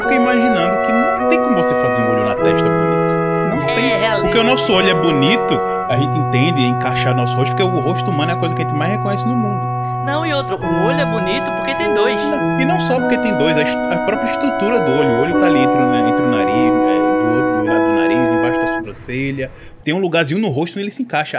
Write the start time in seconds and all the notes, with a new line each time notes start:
0.00 A#3 F#4 C#5 F#5
0.59 E5
1.18 B3 B4 D#5
2.37 E3 G#4 E5
3.52 C#3 E4 A#4
4.14 G#4
4.71 F#3 F#4 A#4
5.86 B2 B4 D#5
10.60 E3 E4 G#5
11.19 F#3
11.78 G#3
12.37 E3
12.95 B3 D#4 F#5
14.11 C#4 E4
14.70 A#4
15.30 D4 F#4 B4
16.50 D#4
17.65 E4 G#5